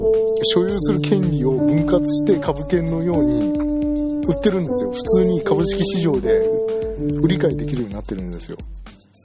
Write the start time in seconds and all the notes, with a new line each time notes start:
0.00 A3
0.78 D3
1.57 D4
2.33 C#4
3.12 D4
4.25 C#4
4.68 B3
5.05 A3
5.44 G3
6.23 A3
6.97 D3